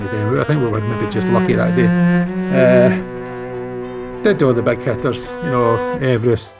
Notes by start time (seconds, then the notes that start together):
0.00 B3
0.36 A#3
0.75 G#3
1.12 F#3
1.53 F3
2.27 F#3
2.99 B2
5.25 B3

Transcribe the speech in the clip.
to them. I think we were maybe just lucky that day. Uh, did all the big hitters, you know, Everest